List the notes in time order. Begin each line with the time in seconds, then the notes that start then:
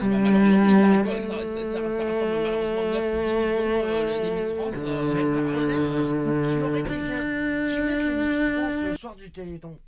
0.00 G3
1.04 A3
4.75 D3
6.88 D4